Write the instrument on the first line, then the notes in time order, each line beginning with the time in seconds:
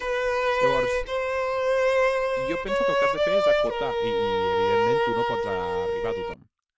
violin
0.00 B4
1.06 C5
2.67 C#5
3.16 D5
3.69 A#4